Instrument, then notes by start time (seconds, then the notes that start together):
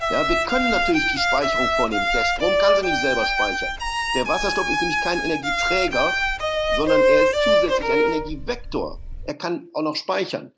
violin
0.00 E5
0.49 F5
0.93 G5
1.16 F5
1.42 E5
1.91 F5
2.40 D5
2.82 G5
3.79 A#5
4.25 G#5
5.42 F5
5.91 G5
6.39 D#5
6.86 C5
7.32 D5
7.68 C5
7.81 A#4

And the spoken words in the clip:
Ja, wir können natürlich die Speicherung vornehmen. Der Strom kann sie nicht selber speichern. Der Wasserstoff ist nämlich kein Energieträger, sondern er ist zusätzlich ein Energievektor. Er kann auch noch speichern.